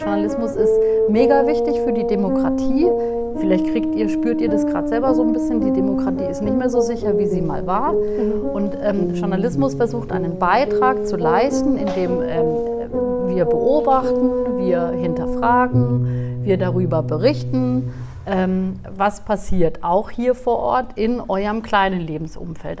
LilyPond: \new Staff \with { instrumentName = "tuba" } { \time 4/4 \tempo 4 = 107 dis'8 cis'8 a4 ais2 | c'4 ais4 dis'2 | d'4 dis'4 c'4 cis'8 c'8 | ais8 gis8 fis4 gis4 cis'4 |
f4 cis4 fis4 gis4 | ais8 c'8 cis'8 b8 ais4 b4 | ais4 b2. | b,1 | }